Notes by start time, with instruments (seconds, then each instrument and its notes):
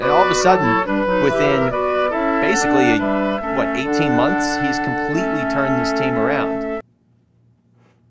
0.00 bassoon B3, clarinet F#4, oboe B4, flute D5
0.43 bassoon F#3, oboe A4
0.59 clarinet E4
0.66 flute C#5
0.84 bassoon G3, clarinet D4, flute B4, oboe B4
1.06 bassoon F#3, clarinet D#4
1.27 bassoon E3, clarinet G4, flute E5
1.49 oboe A#4
1.70 bassoon B3, clarinet F#4, oboe B4, flute D5
2.09 bassoon C#4, clarinet E4, oboe A4, flute E5
2.52 clarinet D4, flute F#5
2.59 bassoon D4
2.98 bassoon G3, oboe B4, flute E5
3.40 bassoon A3, clarinet C#4, oboe A4
3.81 bassoon D3, clarinet D4, flute F#5
5.11 bassoon A3, clarinet C#4, flute E5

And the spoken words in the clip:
And all of a sudden, within basically a, what 18 months, he's completely turned this team around.